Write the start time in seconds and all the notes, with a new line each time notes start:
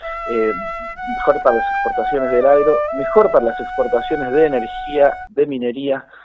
0.01 E5
0.96 F#5
1.45 G5
1.92 F#5
2.16 E5
2.40 D5
2.87 E5
3.37 F#5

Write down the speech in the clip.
eh, mejor para las exportaciones del agro, mejor para las exportaciones de energía, de minería,